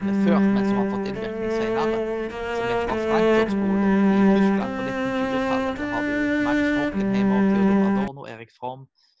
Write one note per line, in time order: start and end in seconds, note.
0.01 1.14 G3
1.14 2.30 A3
2.30 2.87 A#3
2.90 3.46 A3
3.46 4.60 G3
4.60 5.76 C4
5.76 6.92 D4
6.92 8.08 G3